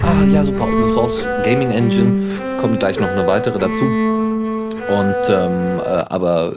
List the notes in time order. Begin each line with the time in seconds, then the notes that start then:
0.00 G3
0.59 A3
1.21 B3
1.78 G3
2.37 C4
2.99 B3
3.61 A3
4.79 B3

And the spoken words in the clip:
Ah, ja, super, Open Source Gaming Engine, kommt gleich noch eine weitere dazu. Und ähm, äh, aber